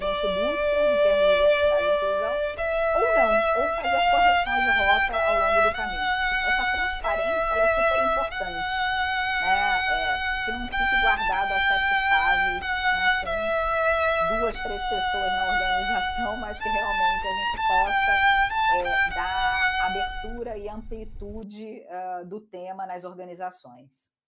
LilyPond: \new Staff \with { instrumentName = "violin" } { \time 4/4 \tempo 4 = 94 d''1 | e''2 f''4 g''4 | e''4 fis''2 e''4~ | e''4 fis''2.~ |
fis''8. g''8. a''16 g''2 fis''16~ | fis''8. e''2 fis''4~ fis''16~ | fis''2 a''4 ais''8 a''8 | g''4 a''8 g''8 fis''2 | }